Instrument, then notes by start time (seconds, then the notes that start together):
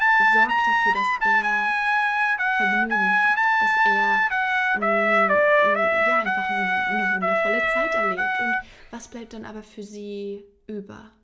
trumpet
0.00 A5
0.48 A#5
0.94 B5
1.20 A5
1.42 G#5
2.38 F#5
2.89 G#5
3.36 A5
4.30 F#5
4.81 E5
5.29 D5
5.75 E5
6.25 F#5
7.20 E5
8.16 F#5